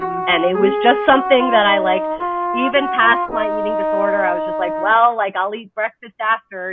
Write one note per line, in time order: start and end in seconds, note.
0.00 0.54 F#4
0.54 1.08 G#4
1.12 1.39 F#4
1.39 1.65 F4
1.65 2.19 D#4
2.19 2.73 F4
2.74 3.01 F#4
3.01 3.28 F4
3.31 4.94 D#4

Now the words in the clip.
Mm-hmm. And it was mm-hmm. just something that I like even past my eating disorder, I was just like, well, like I'll eat breakfast after,